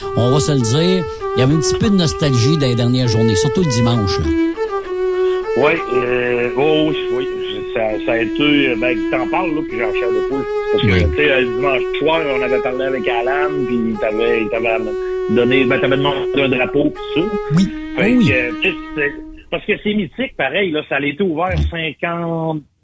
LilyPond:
\new Staff \with { instrumentName = "viola" } { \time 4/4 \tempo 4 = 99 g'4 a'4 g'8 fis'8 g'4~ | g'4 a'4 b'8 g'8 e'8 a'16 g'16 | fis'4 a'8 g'8 fis'2~ | fis'4 e'2. |
fis'4 gis'4 fis'2 | gis'4 fis'2 gis'4 | fis'1 | gis'4 dis'2. | }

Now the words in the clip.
on va se le dire, il y avait un petit peu de nostalgie dans les dernières journées, surtout le dimanche. Là. Oui, oh, oui, oui. Ça, ça a été, ben, t'en parles, là, puis j'ai chair de poule. Parce que, tu sais, le dimanche soir, on avait parlé avec Alan, puis il t'avait, il t'avait donné, ben, t'avais demandé un drapeau, puis ça. Oui. Fait oh oui. Que, parce que c'est mythique, pareil, là, ça a été ouvert 50,